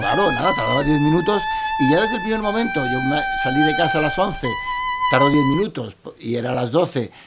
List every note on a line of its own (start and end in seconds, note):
0.00 0.40 G#5
0.43 0.81 B5
0.81 2.41 A5
2.42 4.42 G5
4.43 5.63 B5